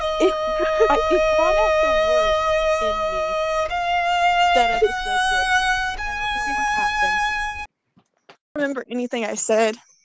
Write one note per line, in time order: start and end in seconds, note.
0.00 3.68 D#5
3.69 4.83 F5
4.83 5.96 F#5
5.97 7.66 G#5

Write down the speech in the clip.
it, I, it brought out the worst in me. That episode did. I don't know what happened. I don't remember anything I said.